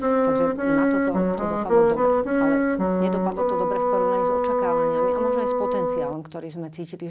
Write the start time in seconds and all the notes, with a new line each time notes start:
0.00 C4
0.56 C#4
1.13 F#3
1.37 G#3
1.68 A#3
1.95 B3
2.24 C#4
2.78 F#3
3.35 B3